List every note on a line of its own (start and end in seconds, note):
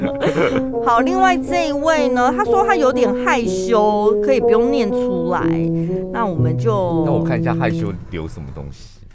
0.00 0.49 C#4
0.50 0.72 C4
0.72 0.96 A#3
0.96 1.45 C4
1.47 1.95 C#4
1.95 2.44 B3
2.45 2.92 A#3
2.92 3.41 B3
3.44 3.88 F#3
3.88 4.37 G#3
4.39 4.88 A#3
4.88 5.38 B3
5.40 5.87 E3
5.87 6.36 F#3
6.37 6.86 B2
6.89 7.87 E3